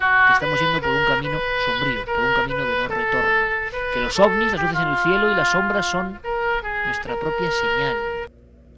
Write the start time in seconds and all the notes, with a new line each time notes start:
0.00 F#4
0.40 B4
0.81 A#4
1.23 B4
2.07 A#4
2.49 B4
2.89 A4
3.72 B4
4.15 A4
4.56 G4
4.73 F4
6.24 A#4
6.63 G#4
7.06 A#4